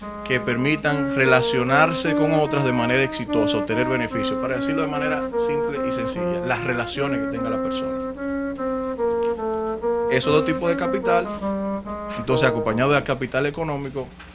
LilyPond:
\new Staff \with { instrumentName = "bassoon" } { \time 4/4 \tempo 4 = 147 gis2 cis'4 ais4 | c'4 d'4 dis'2 | d'4 dis'4 c'4 cis'4 | c'4 ais4 c'4 f4 |
f'4 cis'4 c'2 | cis'4 c'4 ais4 a4 | ais4 c'4 cis'8 c'8 ais8 gis8 | g4 gis4 dis4 gis,4 | }